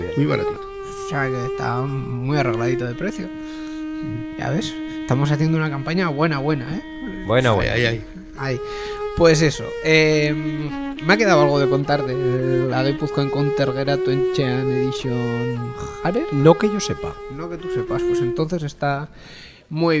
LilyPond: \new Staff \with { instrumentName = "viola" } { \time 4/4 \tempo 4 = 104 ais'8 gis'8 g'2. | f'4 dis'2.~ | dis'1~ | dis'2~ dis'8 gis'4.~ |
gis'8 ais'4 dis'4 cis'8 dis'8 f'8 | fis'8 gis'8 fis'8 f'8 dis'8 gis'4. | fis'4 gis'4 ais'4 gis'4~ | gis'2~ gis'8 fis'8 f'4 | }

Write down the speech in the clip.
bien. Muy baratito. O sea que está muy arregladito de precio. Ya ves, estamos haciendo una campaña buena, buena, ¿eh? Bueno, bueno. Ahí, ahí, ahí. Ahí. Pues eso. eh, me ha quedado algo de contar de la Counter Gerato Enchean Edition Harer. No que yo sepa. No que tú sepas, pues entonces está muy